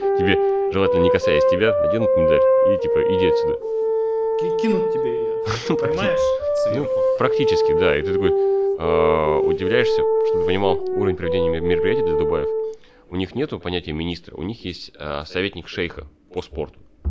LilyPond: \new Staff \with { instrumentName = "horn" } { \time 4/4 \tempo 4 = 150 g'2 b'4 c''4 | d''4 c''2 ais'4~ | ais'4 a'2.~ | a'2 ais'4 c''4 |
d''4 c''4 a'2 | g'2 a'4 g'4 | a'2~ a'8 g'8 fis'4 | b'4 a'2. | }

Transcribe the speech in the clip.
Тебе, желательно не касаясь тебя, наденут медаль и типа иди отсюда. ки- кинут тебе ее. Поймаешь? Сверху. Практически, да. И ты такой э, удивляешься, что ты понимал уровень проведения мер- мероприятий для Дубаев. У них нету понятия министра, у них есть э, советник шейха по спорту.